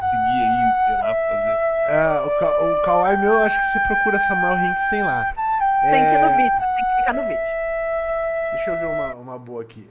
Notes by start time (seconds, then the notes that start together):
0.00 F#5
1.02 E5
2.03 D5
3.04 G5
5.36 A5
5.59 G5
6.59 F#5
7.10 E5